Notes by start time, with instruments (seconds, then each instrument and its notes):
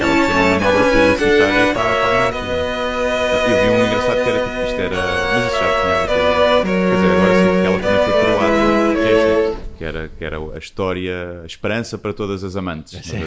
0.00 cello C#4, viola E4, violin C#5 A5
0.30 cello A3, viola C#4
0.59 cello B3, viola D4, violin B4 G#5
0.74 cello C#4
0.91 viola E4
1.16 cello D4, viola F#4, violin A4 F#5
1.48 violin B4
1.74 cello A#3, violin C#5 E5
2.31 cello B3, violin B4 D#5
4.92 cello A#3, violin C#5 F#5
5.52 violin E5
6.07 cello B3, violin B4 D5
6.62 cello F#3, violin A#4 C#5
7.81 cello B3, violin B4 D5
8.11 cello A3
8.38 cello G#3, viola E4, violin E5
8.94 cello A3, violin A4 C#5